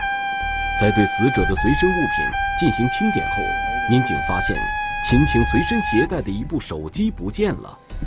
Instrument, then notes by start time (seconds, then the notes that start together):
trumpet
0.00 G5
1.55 G#5
2.31 G5
4.54 G#5